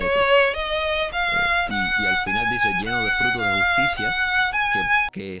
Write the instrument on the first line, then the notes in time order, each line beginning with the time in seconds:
violin
0.00 C#5
0.54 D#5
1.12 F5
1.70 F#5
2.26 G#5
2.86 F#5
3.38 F5
3.96 F#5
4.53 G#5